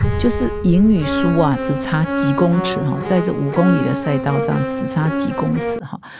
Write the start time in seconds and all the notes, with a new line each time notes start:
0.01 G#3
1.01 C#4
1.51 C4
2.03 C#4
2.52 F#3
3.03 G#3
3.55 C#4
4.03 C4
4.26 A#3
4.53 C4
5.06 C#4
5.29 C4
5.56 A#3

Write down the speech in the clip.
就是赢与输啊，只差几公尺哈，在这五公里的赛道上，只差几公尺哈，